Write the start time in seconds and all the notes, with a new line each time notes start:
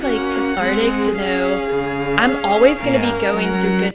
0.00 A#3 C#4 F#4 F#5
0.57 G#3 C4 G#4
1.13 C#4 F5
1.71 C#3
2.25 C#4
2.79 A#3 A#4
3.33 F#3 F#5